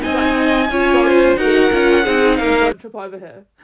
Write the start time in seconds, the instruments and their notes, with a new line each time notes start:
0.00 cello C4, viola D#4, violin D#5 G#5
0.69 cello C#4, viola F4, violin C#5
1.05 violin C5
1.36 cello D#4, viola F#4, violin A#4 F#5
1.71 cello C#4, viola F4
2.04 cello C4, viola D#4, violin G#4
2.36 cello A#3, violin A#4 F5